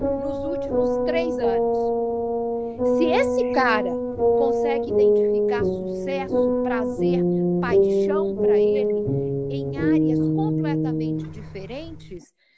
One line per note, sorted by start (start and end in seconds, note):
0.00 0.70 C#4
0.70 1.39 B3
1.39 2.77 A#3
2.77 4.17 B3
4.18 4.87 A#3
4.89 5.58 G#3
5.59 6.29 F#3
6.31 6.97 B3
6.97 7.67 F3
7.69 8.36 G3
8.36 9.05 G#3
9.06 9.76 C#3
9.78 11.17 D#3